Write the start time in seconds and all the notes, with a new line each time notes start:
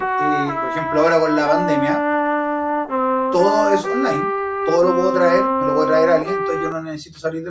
0.00 F#4
0.47 E4
1.45 D4
2.88 C4
3.37 D4
3.83 G4
4.80 C4
6.24 G4